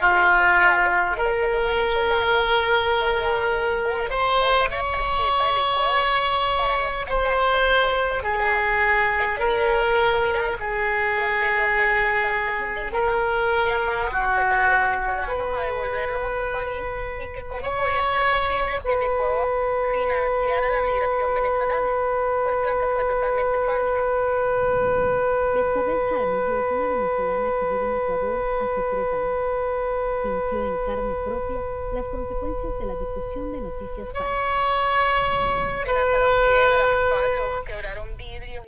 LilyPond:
\new Staff \with { instrumentName = "oboe" } { \time 4/4 \tempo 4 = 51 f'4 ais'2~ ais'8 c''8 | cis''2 c''4 gis'4 | ais'4 gis'2 ais'4 | fis'4 b'2 cis''4 |
b'1~ | b'1~ | b'1~ | b'4 cis''4. b'4. | }